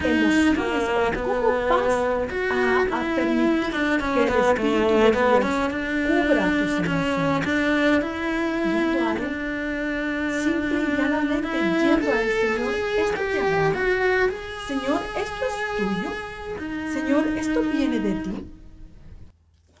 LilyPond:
\new Staff \with { instrumentName = "cello" } { \time 4/4 \tempo 4 = 105 dis'4 ais4 b2 | fis'4 e'4. d'8 cis'8 b8 | a4 b8 cis'8 d'2 | cis'4 d'4 e'2 |
d'1 | e'4 a'4 gis'4 g'4 | fis'4 gis'2.~ | gis'4 dis'2. | }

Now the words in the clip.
emociones o cómo vas a, a permitir que el Espíritu de Dios cubra tus emociones. Yendo a Él, simple y llanamente yendo a Él, Señor, ¿esto te agrada? Señor, ¿esto es tuyo? Señor, ¿esto viene de ti?